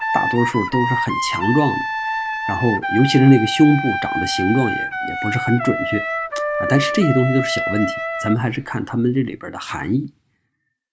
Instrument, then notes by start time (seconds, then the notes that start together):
trumpet
0.00 A5
0.34 A#5
0.53 B5
0.71 A#5
1.08 C6
1.40 A5
2.82 G5
4.91 F#5
5.59 E5
6.31 D5
7.00 E5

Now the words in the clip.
大多数都是很强壮的，然后尤其是那个胸部长的形状也也不是很准确啊。但是这些东西都是小问题，咱们还是看他们这里边的含义。